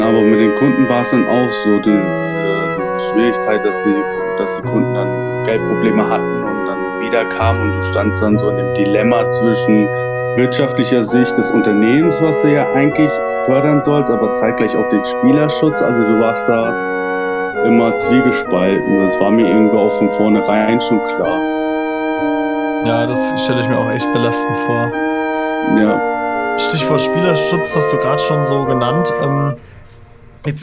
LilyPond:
<<
  \new Staff \with { instrumentName = "trumpet" } { \time 4/4 \tempo 4 = 65 dis''2 e''4 cis''4~ | cis''4 b'2 ais'4~ | ais'4 dis''2. | fis''4 e''2 dis''4~ |
dis''4 f''4 fis''4 f''4 | dis''4 f''2 g''4~ | g''4 gis''2 g''4 | f''4 dis''2 d''4 | }
  \new Staff \with { instrumentName = "horn" } { \time 4/4 c''2 cis''8 b'4. | ais'4 fis'4 gis'4 fis'4~ | fis'1~ | fis'4 b'4 cis''4 b'4~ |
b'2 ais'4 gis'4 | fis'4 b'4 ais'2~ | ais'4 c''4 ais'2~ | ais'8 gis'8 g'4 c''4 ais'4 | }
  \new Staff \with { instrumentName = "trombone" } { \time 4/4 gis'2. fis'4~ | fis'8 e'8 dis'4 cis'2~ | cis'4 b2. | cis'4 gis'4 fis'2~ |
fis'4 gis'4 cis'4 b8 cis'8 | dis'2 d'4 dis'4~ | dis'2 f'4 dis'4 | d'4 dis'4 f'2 | }
  \new Staff \with { instrumentName = "tuba" } { \time 4/4 gis2 e4 fis4~ | fis4 b,4 f4 fis4 | fis,4 b,2. | ais4 gis4 ais4 b4~ |
b8 ais8 gis4 fis4 gis8 ais8 | b8 ais8 gis4 ais4 dis'4 | d'4 c'4 d'4 dis'4 | ais4 c'8 ais8 a4 ais4 | }
>>